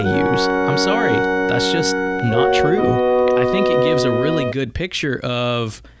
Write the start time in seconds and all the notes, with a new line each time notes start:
0.00 F#3 C#4 A#4 F#5
2.27 A#3 F#4 C#5
2.75 B3 B4 D#5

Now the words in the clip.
use. I'm sorry, that's just not true. I think it gives a really good picture of